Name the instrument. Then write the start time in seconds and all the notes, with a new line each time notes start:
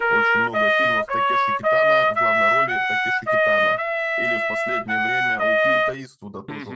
trumpet
0.00 A#4
0.53 D#5
1.08 C#5
1.63 D#5
2.15 E5
2.68 F#5
3.26 D#5
3.77 E5
4.87 F#5
5.38 D#5